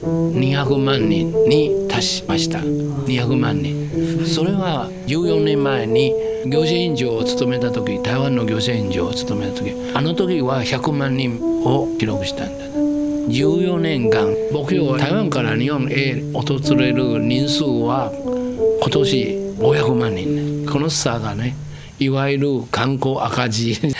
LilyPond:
\new Staff \with { instrumentName = "tuba" } { \time 4/4 \tempo 4 = 92 e8 fis8 gis8 e8 a8 g8 fis8 e8 | d8 cis8 d4 e4 fis4 | gis4 a4 ais4 b4~ | b1~ |
b4. e'4 cis'4 d'8~ | d'8 g4 a4 d4.~ | d4. d'2 cis'8 | b8 a8 g4 a4 d4 | }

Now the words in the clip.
200万人に達しました。200万人。それは14年前に 行政委員長を務めた時台湾の行政委員長を務めた時あの時は100万人を記録したんだ。14年間目標は台湾から日本へ訪れる人数は 今年500万人。この差がねいわゆる観光赤字。